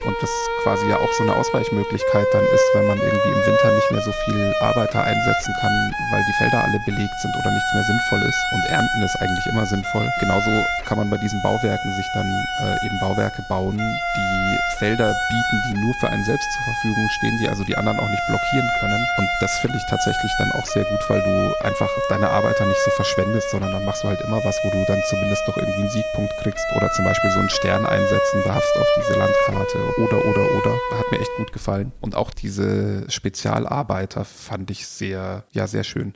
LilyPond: \new Staff \with { instrumentName = "violin" } { \time 4/4 \tempo 4 = 61 ais'2 c''4 cis''4 | dis''4 f''8 fis''8 gis''4 fis''4~ | fis''2 f''4 fis''4~ | fis''2 f''4 fis''4 |
gis''2 f''2 | fis''4 dis''4 cis''2 | dis''2. e''4 | cis''4 d''8 cis''8 b'2 | }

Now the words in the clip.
Und das quasi ja auch so eine Ausweichmöglichkeit Möglichkeit dann ist, wenn man irgendwie im Winter nicht mehr so viel Arbeiter einsetzen kann, weil die Felder alle belegt sind oder nichts mehr sinnvoll ist. Und Ernten ist eigentlich immer sinnvoll. Genauso kann man bei diesen Bauwerken sich dann äh, eben Bauwerke bauen, die Felder bieten, die nur für einen selbst zur Verfügung stehen, die also die anderen auch nicht blockieren können. Und das finde ich tatsächlich dann auch sehr gut, weil du einfach deine Arbeiter nicht so verschwendest, sondern dann machst du halt immer was, wo du dann zumindest noch irgendwie einen Siegpunkt kriegst oder zum Beispiel so einen Stern einsetzen darfst auf diese Landkarte oder, oder, oder. Hat mir echt gut gefallen. Und auch diese Spezialarbeiter fand ich sehr, ja, sehr schön.